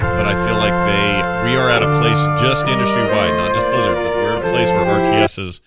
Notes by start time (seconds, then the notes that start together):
0.00 F3 A4 C5 F5
1.77 D3 D5
2.64 G3 A#4 D#5
3.08 A3 F4 C5
3.53 A#3 D5
3.94 A#4
4.41 F3 A4 C5
4.84 E4 G4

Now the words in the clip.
But I feel like they we are at a place just industry wide, not just Blizzard, but we're at a place where RTSs